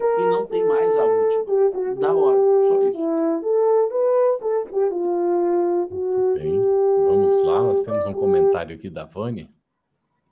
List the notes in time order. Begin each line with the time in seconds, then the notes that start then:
0.00 A#4
0.50 A4
1.47 G4
1.74 F#4
1.95 G4
2.94 E4
3.42 A4
3.91 B4
4.41 A4
4.71 G4
4.90 F4
5.91 F#4
6.39 G4
7.87 D5
8.13 G4